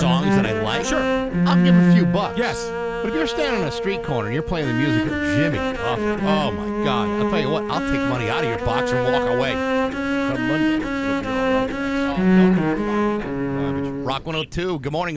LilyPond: \new Staff \with { instrumentName = "cello" } { \time 4/4 \tempo 4 = 136 f8 g8 a8 ais8 c'4 f4~ | f4 ais2.~ | ais2~ ais8 dis'4 d'8~ | d'8 c'8 ais8 gis8 g8 gis4.~ |
gis4. cis'4 ais4 b8~ | b4. c'4 cis'4 dis'8~ | dis'8 cis'4 c'4 cis'4 fis8~ | fis8 dis8 gis4 cis2 | }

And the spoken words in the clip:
songs that I like, Sure. I'll give a few bucks. Yes. But if you're standing on a street corner and you're playing the music of Jimmy Buffett, oh my God! I'll tell you what, I'll take money out of your box and walk away. Well, come Monday, it'll be all right, Bax. Oh, don't even start with that garbage. Rock 102. Good morning.